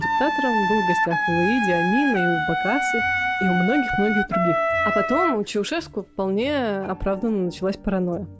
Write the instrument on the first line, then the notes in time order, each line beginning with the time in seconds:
trumpet
0.00 A5
1.10 G#5
2.14 F#5
4.31 E5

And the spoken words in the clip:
диктаторам, был в гостях и у Иди Амина, и у Бакасы, и у многих-многих других. А потом у Чаушеску вполне оправданно началась паранойя.